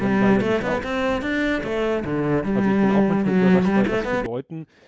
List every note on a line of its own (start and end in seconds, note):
0.00 0.40 G3
0.40 0.61 A3
0.61 0.82 B3
0.83 1.21 C4
1.21 1.62 D4
1.63 2.04 A3
2.04 2.44 D3
2.44 3.25 G3
3.25 3.65 F#3
3.65 3.85 G3
3.87 4.04 A3
4.04 4.24 B3